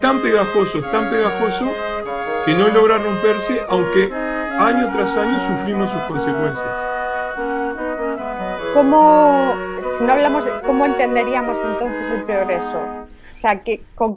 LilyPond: <<
  \new Staff \with { instrumentName = "flute" } { \time 4/4 \tempo 4 = 147 dis''2 f''4 fis''4 | dis''4 f''2 dis''4~ | dis''4 cis''4 dis''4 f''4 | fis''2 dis''8 e''8 fis''8 e''8 |
dis''2 fis''4 dis''4 | e''8 dis''8 cis''2. | dis''4 e''4 fis''4 dis''4~ | dis''4 b'4 gis'2 | }
  \new Staff \with { instrumentName = "oboe" } { \time 4/4 c''2 cis''2 | c''4 cis''2 c''4~ | c''4 ais'4 gis'2 | ais'2 b'4 fis'4~ |
fis'1 | b'2 ais'2 | b'2 cis''4 b'4 | ais'4 gis'4 dis'2 | }
  \new Staff \with { instrumentName = "clarinet" } { \time 4/4 gis'2. ais'4 | gis'1~ | gis'4 f'4 dis'4 cis'4~ | cis'2 b4 cis'4 |
b2 cis'4 dis'8 cis'8 | b4 gis'4 fis'2~ | fis'4 gis'4 fis'2 | g'4 dis'4 b2 | }
  \new Staff \with { instrumentName = "bassoon" } { \time 4/4 gis2 cis'4 fis4 | gis4 cis8 dis8 f8 g8 gis4~ | gis4 ais4 c'4 cis'4 | ais4 fis4 gis4 ais4 |
b2 ais4 b8 ais8 | gis8 fis8 e4 fis2 | b8 ais8 gis4 ais4 b4 | dis'4 gis2. | }
>>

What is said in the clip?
tan pegajoso, es tan pegajoso, que no logra romperse, aunque año tras año sufrimos sus consecuencias. ¿Cómo, si no hablamos, ¿cómo entenderíamos entonces el progreso? O sea, ¿con